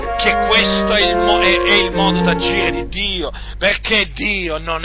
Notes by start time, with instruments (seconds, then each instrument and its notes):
0.00 cello A#3, viola A#4, flute C#5 F5
0.29 cello G#3
0.50 cello G3, flute D#5
0.96 cello A3, viola F4, flute C5 F5
1.42 flute C#5
1.49 cello A#3
1.68 flute A#4
1.91 cello F3, viola D#4, flute A4 C5
2.17 viola C#4, flute A#4
2.38 cello A#2, flute F4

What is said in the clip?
che questo è il, mo- è, è il, modo d'agire di Dio, perché Dio non